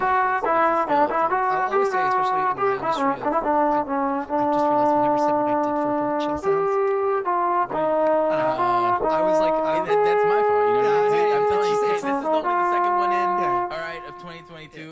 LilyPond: \new Staff \with { instrumentName = "trombone" } { \time 4/4 \tempo 4 = 140 fis'4 e'4 d'8 e'8 fis'4 | g'8 fis'4. g'8 e'8 cis'8 d'16 e'16 | d'4 cis'4 d'2~ | d'2. g'4~ |
g'4 f'4 dis'2 | f'4 dis'2 gis'4~ | gis'1 | cis'8 dis'8 f'2. | }